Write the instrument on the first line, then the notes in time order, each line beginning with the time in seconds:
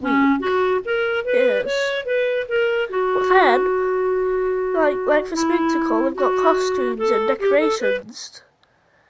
clarinet
0.02 C#4
0.39 F#4
0.84 A#4
1.25 B4
1.65 C#5
2.05 B4
2.48 A#4
2.89 F#4
5.33 E4
6.14 F#4
6.97 A4
7.39 G4
7.58 A4
7.80 B4